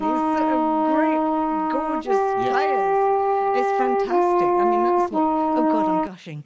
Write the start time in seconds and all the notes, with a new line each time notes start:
0.00 D#4
2.04 G4
4.06 F4
5.09 D#4